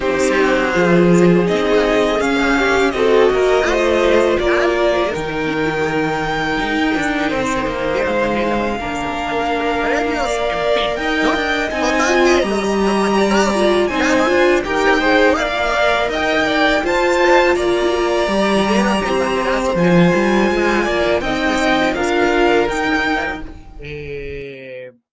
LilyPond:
<<
  \new Staff \with { instrumentName = "violin" } { \time 4/4 \tempo 4 = 82 c''2 dis''4 f''4 | dis''2 d''4 g''4~ | g''2. f''4~ | f''2. g''4 |
gis''4 ais''2 gis''4 | g''4 f''4 g''4 a''4 | ais''2. gis''4~ | gis''4 g''4 f''4 g''4 | }
  \new Staff \with { instrumentName = "violin" } { \time 4/4 g'4 gis'2~ gis'8 g'8 | a'8 ais'8 c''4 ais'2~ | ais'2 c''2 | ais'2 d''4 dis''4~ |
dis''2 d''4 c''4 | ais'8 c''8 d''4 dis''8 d''8 c''4 | d''2 c''2~ | c''8 d''8 dis''4 ais'2 | }
  \new Staff \with { instrumentName = "viola" } { \time 4/4 dis'4 f'4 dis'4 cis'4 | fis'4 f'2 dis'4~ | dis'1 | d'2 ais'2 |
dis'8 f'8 g'4. f'8 dis'8 f'8 | g'8 gis'8 ais'2 f'4~ | f'4 g'2 f'4~ | f'4 dis'4 f'4 dis'4 | }
  \new Staff \with { instrumentName = "cello" } { \time 4/4 c'4 f4 c'4 cis'4 | c'8 ais8 a4 ais4 dis4~ | dis4 dis'8 d'8 c'8 ais8 gis4 | ais2. dis'8 d'8 |
c'4 g2 c'8 d'8 | dis'4 ais4 dis'4 f'4 | ais4 g4 c'4 f8 g8 | gis8 ais8 c'4 d'4 dis'4 | }
>>